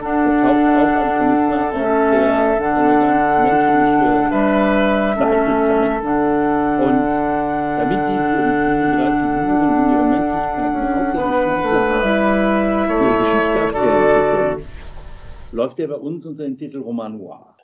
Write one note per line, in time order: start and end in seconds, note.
0.00 1.72 D4
0.00 1.73 D4
0.00 4.29 A4
0.00 1.73 F#5
1.72 2.58 A3
1.72 2.57 C#4
1.72 2.59 E5
2.57 4.29 D3
2.57 5.14 D4
2.57 4.30 F#5
4.30 5.17 G3
4.30 5.15 B4
4.30 6.01 E5
5.14 6.01 A3
5.14 5.99 C#4
5.14 11.15 A4
6.01 9.44 D3
6.01 12.01 D4
6.01 11.99 F#5
9.45 10.72 D4
10.72 11.15 C#4
11.15 11.57 B3
11.15 12.87 B4
11.62 12.02 A3
11.99 12.87 G3
11.99 13.74 E4
11.99 13.70 E5
12.87 13.73 A3
12.87 13.73 C#5
13.71 14.59 D3
13.71 14.59 F#4
13.71 14.59 A4
13.71 14.57 D5